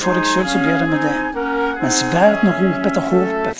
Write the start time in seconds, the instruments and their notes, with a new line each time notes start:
0.00 bassoon G#3, clarinet D#4, oboe G#4, flute C5
0.42 clarinet C#4, bassoon C#4, flute F5
0.86 bassoon C4, clarinet D#4, flute G#5
1.32 bassoon A#3, clarinet C#4, oboe A#4, flute F#5
1.74 bassoon C4, clarinet D#4, oboe G#4
2.18 clarinet C#4, bassoon C#4
2.24 flute E5
3.10 bassoon A3, oboe A4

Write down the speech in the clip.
for deg sjøl, så blir det med det. Mens verden roper etter håpet,